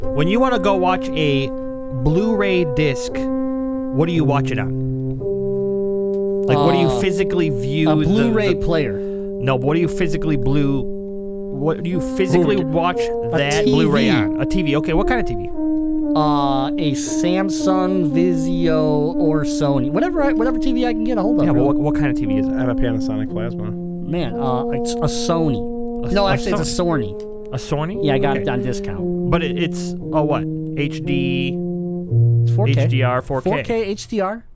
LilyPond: \new Staff \with { instrumentName = "tuba" } { \time 4/4 \tempo 4 = 58 c'2 b4 c'4 | c4 g2.~ | g2.~ g8 c'8~ | c'8 ais8 gis8 dis'4 f'8 dis'8 d'8~ |
d'8 dis'8 d'8 c'4 d'4 dis'8~ | dis'8 d'4 c'4 f4 ais8~ | ais2 gis4 g4 | f4 dis4 f4 ais,4 | }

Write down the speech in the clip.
when you want to go watch a Blu-ray disc, what do you watch it on? Like, what do you Uh, physically view? A the- Blu-ray the- player. No, but what do you physically blue? What do you physically Ooh, watch that Blu-ray TV. on? A TV. Okay, what kind of TV? Uh, a Samsung, Vizio, or Sony, whatever, I, whatever TV I can get a hold of. Yeah, but really. what, what kind of TV is it? I have a Panasonic plasma. man, uh, it's a Sony. A- no, a actually, it's a Sony. A Sony? Yeah, I got Okay. it on discount. But it, it's a what? HD, It's 4K. HDR, 4K. 4K HDR.